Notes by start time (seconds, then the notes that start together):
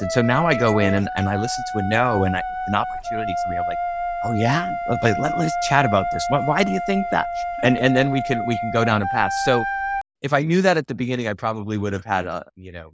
0.00 E5
1.01 F#5
3.03 F5
9.01 G5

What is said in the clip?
And so now I go in and, and I listen to a no and I, it's an opportunity for me. I'm like, oh yeah, let, let, us chat about this. Why, why do you think that? And and then we can we can go down a path. So if I knew that at the beginning, I probably would have had a you know